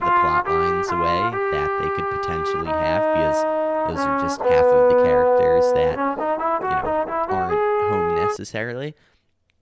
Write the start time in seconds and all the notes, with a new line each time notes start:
0.00 F4
0.45 G4
0.88 F4
1.32 G4
2.65 D#4
3.94 C#4
4.43 B3
5.95 C#4
6.19 D#4
6.39 E4
6.61 F#4
6.85 D#4
7.07 E4
7.28 F#4
7.48 G#4